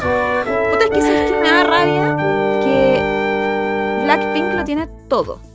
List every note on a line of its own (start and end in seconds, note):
0.00 0.45 B3
0.00 0.46 F#4
0.00 0.43 B4
0.00 0.43 D5
0.43 0.91 C#4
0.43 0.90 E4
0.43 2.17 A4
0.43 0.88 E5
0.90 4.68 D4
0.90 1.77 D4
0.90 2.17 F#5
1.77 2.20 D3
2.17 4.68 G3
2.17 4.68 A#4
2.17 4.67 G5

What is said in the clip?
Puta, es que sabes que me da rabia que Blackpink lo tiene todo,